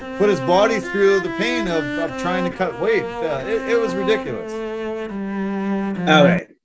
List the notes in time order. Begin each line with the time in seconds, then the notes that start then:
0.00 C4
0.83 F4
1.25 E4
1.69 D4
2.08 C4
2.54 A#3
3.41 C4
4.26 A3
5.09 G3
5.96 F3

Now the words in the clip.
put his body through the pain of, of trying to cut weight. Uh, it, it was ridiculous. All right,